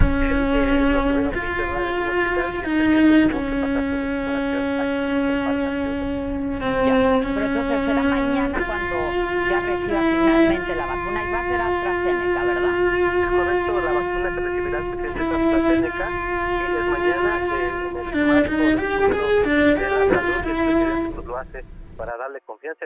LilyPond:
\new Staff \with { instrumentName = "cello" } { \time 4/4 \tempo 4 = 91 cis'2 f'2 | dis'4 cis'2.~ | cis'2 c'4 cis'4~ | cis'4 f'2 e'4 |
f'1~ | f'2. e'4 | f'2.~ f'8 d'8 | dis'8 g'8 gis'8 d'8 g'8 f'8 e'4 | }